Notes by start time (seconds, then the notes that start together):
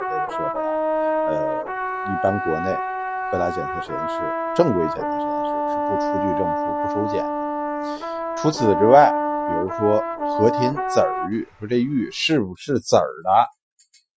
0.00 F#4
0.29 E4
0.55 D#4
1.67 F#4
3.88 E4
4.99 D4
8.00 E4
8.56 D4
9.68 E4
10.18 D4
10.75 F#4